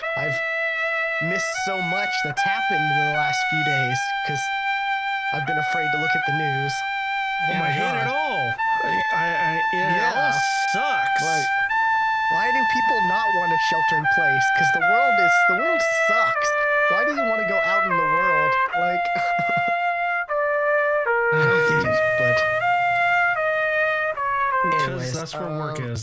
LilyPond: \new Staff \with { instrumentName = "trumpet" } { \time 4/4 \tempo 4 = 77 e''2 fis''4 g''4 | fis''4 g''2 fis''4 | g''2. a''4~ | a''4 g''2 a''4~ |
a''2 g''4 f''4 | e''4 d''4 e''4 c''4 | f''2 d''4 ais'4 | dis''4 f''4 dis''4 cis''8 c''8 | }